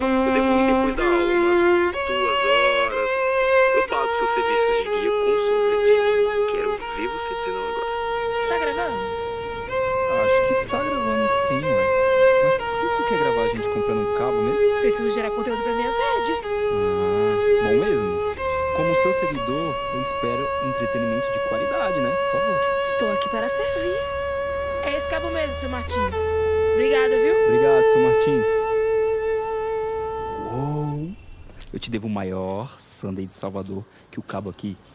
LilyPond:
\new Staff \with { instrumentName = "violin" } { \time 4/4 \tempo 4 = 62 c'4 f'4 cis''4 c''4 | ais'4 gis'2 ais'4~ | ais'2 c''4 cis''4 | c''4 ais'4 gis'2 |
ais'4 gis'2 c''4 | cis''1~ | cis''2~ cis''8. b'16 a'4~ | a'1 | }